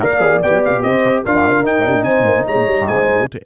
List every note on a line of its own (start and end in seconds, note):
0.00 0.42 A#3
0.00 0.19 A#4
0.00 0.82 D5
0.00 0.42 F5
0.19 0.40 G#4
0.42 0.82 B3
0.42 1.25 G4
0.42 0.62 G5
0.64 0.82 F5
0.82 1.23 C4
0.82 1.23 C5
0.82 1.23 D#5
1.24 1.62 D4
1.24 1.65 F4
1.24 2.05 A#4
1.24 1.66 F5
1.62 1.83 D#4
1.62 3.27 D#4
1.62 2.03 G5
1.85 2.05 D4
2.03 2.25 C4
2.03 2.45 C5
2.03 2.44 G#5
2.25 2.45 A#3
2.45 2.66 G#3
2.45 2.86 C#5
2.45 2.87 A#5
2.66 2.87 G3
2.87 3.27 G#3
2.87 3.27 C5
2.87 3.27 G#5